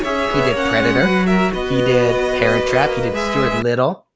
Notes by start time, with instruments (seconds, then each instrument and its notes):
0.00 cello C#4, viola G#4, violin C#5 E5
0.30 cello B3
0.50 cello A#3, viola C#4
0.56 violin F#5
0.78 cello G#3
1.01 cello F#3, viola F#4, violin B4
1.26 violin A#4 E5
1.53 cello B3, violin B4 D#5
2.63 cello A#3
3.12 cello G#3, viola G#4, violin E5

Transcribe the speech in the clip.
He did Predator. He did Parent Trap. He did Stuart Little.